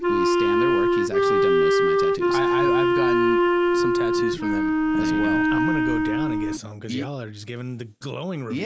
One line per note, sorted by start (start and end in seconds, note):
0.00 1.09 F4
1.10 2.18 G4
2.18 4.36 F4
4.37 6.56 D#4